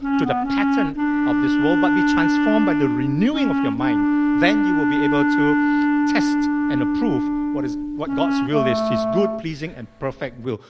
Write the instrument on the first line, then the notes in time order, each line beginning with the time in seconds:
clarinet
0.00 C#4
0.23 B3
0.43 C#4
0.95 D4
3.29 C#4
3.75 D4
8.04 C#4
8.49 A3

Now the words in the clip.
to the pattern of this world, but be transformed by the renewing of your mind. Then you will be able to test and approve what, is, what God's will is, His good, pleasing, and perfect will.